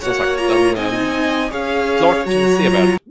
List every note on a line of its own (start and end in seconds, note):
0.00 0.76 A#3
0.00 0.38 F#4
0.00 0.75 C#5
0.00 0.37 F#5
0.37 0.76 F4
0.37 0.74 A#5
0.75 1.51 C4
0.75 1.49 D#4
0.75 1.50 D#5
0.75 1.51 G#5
1.49 2.25 C#4
1.49 2.24 G#4
1.49 2.98 C#5
1.49 2.26 F5
2.24 2.98 F#3
2.24 2.61 F#4
2.24 2.98 A#5
2.62 2.98 F4